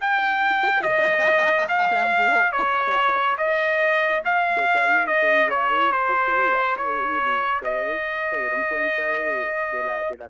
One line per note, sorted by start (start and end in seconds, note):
0.00 0.82 G5
0.82 1.66 D#5
1.68 2.52 F5
2.52 3.36 C#5
3.37 4.22 D#5
4.24 5.07 F5
5.07 5.49 D#5
5.50 5.92 C#5
5.92 6.76 C5
6.76 7.61 C#5
7.64 10.13 D#5